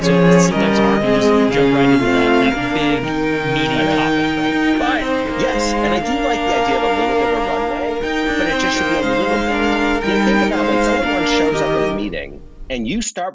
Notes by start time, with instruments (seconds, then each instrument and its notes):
0.00 cello F3, viola C#4, violin G#4 C#5
0.50 cello G3, violin A#4 D#5
1.01 cello G#3, viola C4, violin G#4
1.49 cello C#3, viola C#4, violin F5
1.99 cello A3, viola C4, violin F4
2.48 cello A#3, violin A#4
2.54 viola D4
3.02 cello D#3, viola D#4, violin G5
4.51 cello D#4
4.77 cello D4
5.00 cello C4, violin C5
5.28 cello A#3
5.52 cello G#3, violin F5
6.01 cello A#3, viola D4, violin A#4
8.01 viola D#4, cello D#4, violin G5
8.26 cello D4
8.49 cello C4, violin C5
8.76 cello A#3
9.01 cello G#3, violin F5
9.50 viola D4, violin A#4
10.01 cello G3, viola D#4, violin G5
10.51 cello G#3, violin C5 F5
11.02 cello A#3, viola D4, violin A#4
11.51 cello D#3, viola G4, violin D#5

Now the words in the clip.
So it's sometimes hard to just jump right into that that big meaty topic, right? But yes, and I do like the idea of a little bit of a runway, but it just should be a little bit. You know, think about when someone once shows up at a meeting and you start